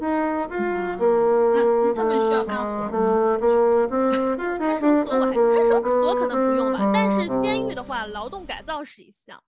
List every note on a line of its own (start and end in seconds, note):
0.00 0.48 D#4
0.49 0.98 F4
0.99 1.94 A#3
1.94 2.43 A3
2.46 2.90 G#3
2.90 3.39 A3
3.40 3.88 A#3
3.89 4.37 C4
4.37 4.59 F4
4.59 4.80 D#4
4.80 5.04 D4
5.09 5.33 C4
5.33 5.82 A#3
5.82 6.30 B3
6.31 6.77 C4
6.77 7.26 G3
7.26 7.74 C3